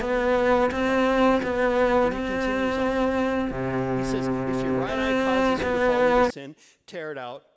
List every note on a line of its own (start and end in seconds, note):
0.00 0.70 B3
0.71 1.41 C4
1.42 2.12 B3
2.12 3.50 C4
3.50 4.87 C3
4.87 5.57 C4
5.62 6.30 B3